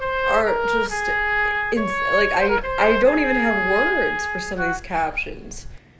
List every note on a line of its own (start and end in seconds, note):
0.00 0.43 C5
0.46 0.89 A#4
0.89 1.75 G#4
1.75 2.39 C#5
2.39 2.48 C5
2.48 2.59 A#4
2.63 3.05 C5
3.05 4.56 G#4
4.56 4.78 F#4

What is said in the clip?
are just in like I I don't even have words for some of these captions.